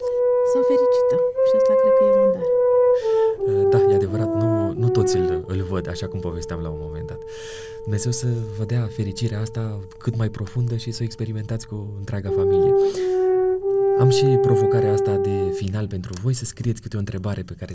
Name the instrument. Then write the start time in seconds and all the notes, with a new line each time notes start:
horn
0.00 B4
1.34 C5
2.38 B4
3.01 A4
3.38 G4
4.07 E4
4.75 F#4
5.43 A4
12.26 G4
12.93 F#4
13.61 G4